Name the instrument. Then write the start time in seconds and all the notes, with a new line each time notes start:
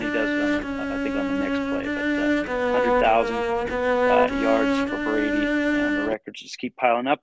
cello
0.00 D4
0.62 C#4
1.84 D4
2.47 B3
3.05 A#3
3.70 B3
4.28 C#4
4.87 D4